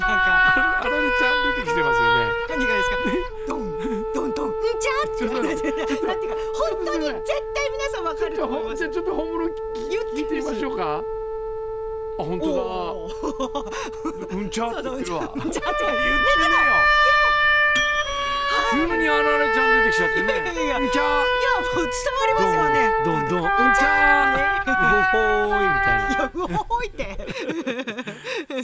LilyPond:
\new Staff \with { instrumentName = "oboe" } { \time 4/4 \tempo 4 = 73 fis'4 b'4 ais'4 b'4 | a'1~ | a'1~ | a'1~ |
a'2. d''4~ | d''2 cis''4 a'4~ | a'4 b'2 a'4~ | a'8 g'4. fis'4 g'4 | }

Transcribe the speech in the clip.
なんか。あられちゃん出てきてますよね何がですかドンドンドンんちちょっと待ってなんていうか本当に絶対皆さんわかると思いますじゃちょっと本物聞言って聞いてみましょうかあ本当だうんちゃって言ってるわうんちゃって言ってねえよ急にあられちゃん出てきちゃってね。いやいやいや。うんちゃいやもう伝わりますよね。どんどんうんちゃね。うほほーいみたいな。いやうおーいって。